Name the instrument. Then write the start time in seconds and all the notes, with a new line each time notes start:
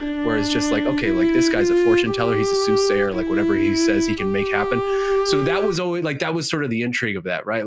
viola
0.00 D4
1.03 E4
1.55 F4
2.05 G4
3.13 E4
4.17 G4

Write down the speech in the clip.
whereas just like, okay, like this guy's a fortune teller, he's a soothsayer, like whatever he says, he can make happen. So that was always like, that was sort of the intrigue of that, right?